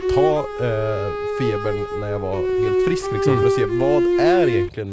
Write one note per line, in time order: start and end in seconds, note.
0.00 0.33 F#4
0.35 2.32 G#4
2.32 2.99 F#4
3.01 3.68 G4
3.68 4.68 F4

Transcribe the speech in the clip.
ta eh, febern när jag var helt frisk liksom, Mm. för att se vad är egentligen